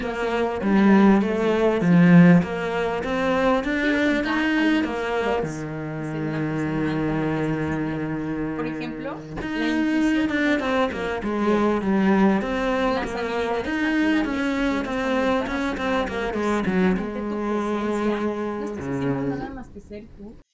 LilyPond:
\new Staff \with { instrumentName = "cello" } { \time 4/4 \tempo 4 = 99 ais4 g4 a4 f4 | ais4 c'4 d'4 dis'4 | ais4 dis2.~ | dis2.~ dis8 dis'8~ |
dis'4 d'8 c'8 ais8 gis4 g8~ | g8 c'4 ais4 dis'4 cis'8~ | cis'8 c'4 cis'8 c'8 ais8 gis8 fis8 | gis2. cis4 | }